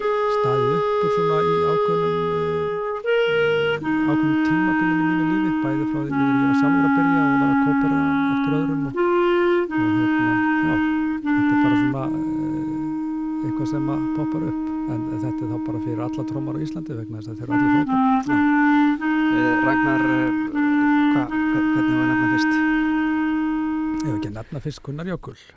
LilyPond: \new Staff \with { instrumentName = "clarinet" } { \time 4/4 \tempo 4 = 79 gis'1 | ais'4 dis'2. | cis'2.~ cis'8. f'16~ | f'8. dis'2 d'4 dis'16~ |
dis'1~ | dis'2. d'8 c'8 | d'4 dis'2 d'4 | dis'1 | }